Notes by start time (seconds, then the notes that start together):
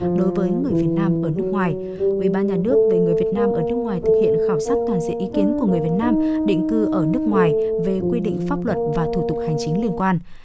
0.00 F3
0.70 E3
1.34 F#3
1.98 G3
2.68 A3
3.35 A#3
4.02 A3
4.65 A#3
5.33 D4
5.68 A#3
6.01 D#4
7.31 A3
8.00 F3
8.68 A#3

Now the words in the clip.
đối với người Việt Nam ở nước ngoài. Ủy ban Nhà nước về người Việt Nam ở nước ngoài thực hiện khảo sát toàn diện ý kiến của người Việt Nam định cư ở nước ngoài về quy định pháp luật và thủ tục hành chính liên quan.